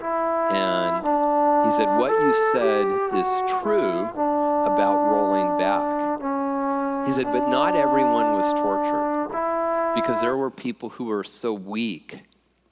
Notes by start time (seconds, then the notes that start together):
0.00 E4
1.03 D4
2.07 A4
2.60 G4
3.11 F#4
3.63 E4
4.15 D4
6.19 C#4
7.22 D4
9.32 E4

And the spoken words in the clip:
And he said, What you said is true about rolling back. He said, But not everyone was tortured because there were people who were so weak